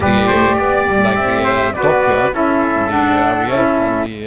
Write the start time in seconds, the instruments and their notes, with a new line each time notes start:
0.00 double bass G3, saxophone G4, trumpet B4, flute D5
0.26 double bass A3, trumpet C5
0.56 double bass B3, trumpet D5
0.88 double bass G3
1.15 double bass C4, flute E5
1.43 trumpet C5
1.73 double bass B3, saxophone F#4, trumpet B4, flute D5
2.32 double bass C#4, saxophone E4, trumpet A4, flute E5
2.88 saxophone D4, double bass D4, flute F#5
3.48 double bass C#4, saxophone E4, flute E5